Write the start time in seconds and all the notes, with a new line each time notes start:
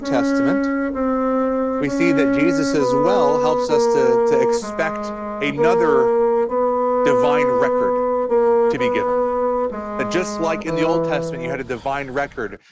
0.00 C#4
0.93 C4
1.85 C#4
2.77 B3
3.67 A#3
4.61 G#3
5.56 A#3
6.47 B3
8.28 A#3
8.77 B3
9.70 G#3
10.64 E3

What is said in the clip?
Testament, we see that Jesus as well helps us to, to expect another divine record to be given. That just like in the Old Testament, you had a divine record